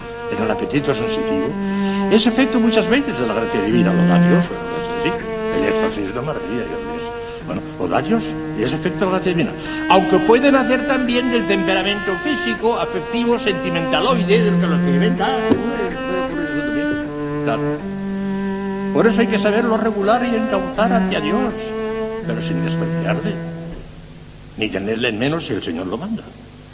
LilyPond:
\new Staff \with { instrumentName = "cello" } { \time 4/4 \tempo 4 = 81 ais4 a4 g4 a4 | ais4 f4 ais4 a4 | ais2 dis2~ | dis4 dis'4 d'4 e'4 |
f'4 ais4 c'4 f4~ | f8 a8 ais8 c'8 d'4 d4 | g2. c'4 | fis8 gis8 a4 e2 | }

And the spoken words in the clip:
en el apetito sensitivo, es efecto muchas veces de la gracia divina, los datios, sí, el éxtasis es una maravilla, Dios mío. Bueno, los datios es efecto de la gracia divina. Aunque pueden hacer también del temperamento físico, afectivo, sentimentaloide, del que lo experimenta, puede ocurrir eso también. Claro. Por eso hay que saberlo regular y encauzar hacia Dios, pero sin despreciarle, ni tenerle en menos si el Señor lo manda.